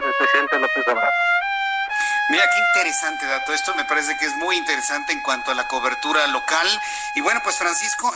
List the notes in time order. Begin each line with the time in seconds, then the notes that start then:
0.00 C#5
0.46 D#5
0.94 F5
1.41 G5
1.89 G#5
2.36 F5
2.83 G5
4.25 G#5